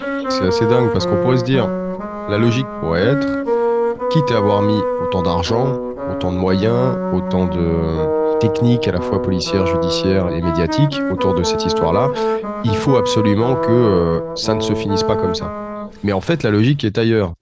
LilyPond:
\new Staff \with { instrumentName = "bassoon" } { \time 4/4 \tempo 4 = 121 cis'8 c'8 ais4 f4 fis4 | gis2 cis'4 ais4 | b2. b,4 | cis4 fis2. |
dis2 b,4 e4~ | e4 e'8 dis'8 cis'8 b8 a4 | b8 a8 gis8 a8 b4 e4~ | e4 a,4 a4 gis4 | }